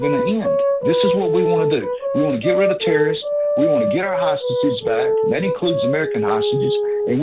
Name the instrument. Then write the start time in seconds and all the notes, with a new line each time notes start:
horn
0.00 B4
0.41 C#5
0.81 B4
1.19 A4
1.81 B4
1.99 C#5
2.42 D5
2.80 A4
3.22 D5
4.02 C#5
4.40 B4
4.80 A4
5.39 B4
5.59 C#5
5.99 G#4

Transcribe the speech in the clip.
going to end. This is what we want to do. We want to get rid of terrorists. We want to get our hostages back. That includes American hostages, and